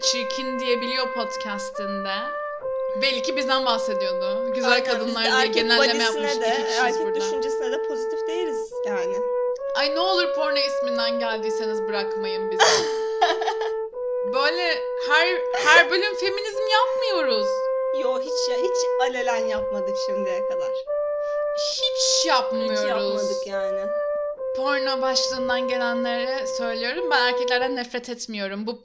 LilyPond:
\new Staff \with { instrumentName = "horn" } { \time 4/4 \tempo 4 = 69 c''2 d''4 c''4~ | c''2 a'2~ | a'2 b'4 cis''4~ | cis''4 a'2. |
b'2. c''4~ | c''4 b'4 c''2 | d''4 c''2 d''4 | c''2. b'4 | }